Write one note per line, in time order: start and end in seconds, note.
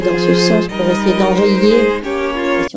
0.00 0.68 F3
0.00 0.68 F4
0.00 0.67 G#4
0.00 0.69 C5
0.69 1.37 G3
0.69 2.03 D#4
0.69 1.66 A#4
0.69 1.34 D#5
1.34 2.03 G#3
1.34 2.01 C5
1.66 2.00 G#4
2.03 2.68 A#3
2.03 2.68 C#4
2.03 2.35 G4
2.03 2.68 C#5
2.35 2.68 F4